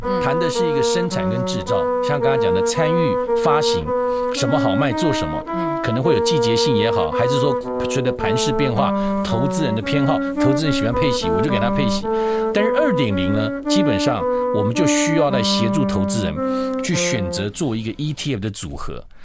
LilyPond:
\new Staff \with { instrumentName = "bassoon" } { \time 4/4 \tempo 4 = 110 b4 ais4 fis4 b4 | ais4 b4 ais4 b4 | cis'4 dis'4 e'4 ais4~ | ais4 b4 b,4 a4 |
g4 fis4 cis'4 d'8 cis'8 | b8 a8 g4 a4 b4 | cis'4 d'4 b4 d'4 | g2 c'4 f4 | }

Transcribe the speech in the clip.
谈的是一个生产跟制造，像刚刚讲的参与发行，什么好卖做什么，嗯，可能会有季节性也好，还是说随着盘势变化，投资人的偏好，投资人喜欢配息，我就给他配息。但是二点零呢，基本上我们就需要来协助投资人 去选择做一个 ETF 的组合。